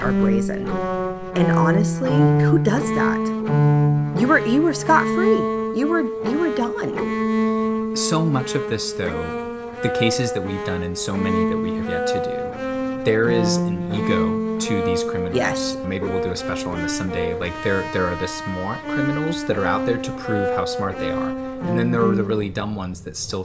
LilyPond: \new Staff \with { instrumentName = "double bass" } { \time 4/4 \tempo 4 = 86 g4 fis4 e4 d4 | a4 d4 gis4 a4~ | a4 gis4 a2 | gis4 ais4 b4 gis4 |
a4 b4 c'4 f4 | a4 ais4 c'4 ais8 c'8 | d'8 ais8 dis'2 d'4 | c'4 b4 c'4 f8 g8 | }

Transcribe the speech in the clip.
are brazen. And honestly, who does that? You were you were scot free. You were you were done. so much of this though the cases that we've done and so many that we have yet to do there is an ego to these criminals Yes. maybe we'll do a special on this someday like there there are the smart criminals that are out there to prove how smart they are and then there are the really dumb ones that still